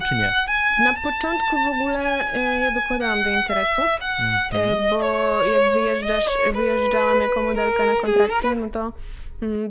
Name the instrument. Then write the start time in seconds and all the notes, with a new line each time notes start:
violin
0.00 F#5
0.47 G#5
0.96 A5
2.00 G#5
3.00 F#5
3.48 E5
4.00 F#5
4.51 D#5
5.01 C#5
6.02 D#5
6.27 C#5
6.53 B4
7.54 A#4
8.05 G#4
8.29 A#4
8.42 B4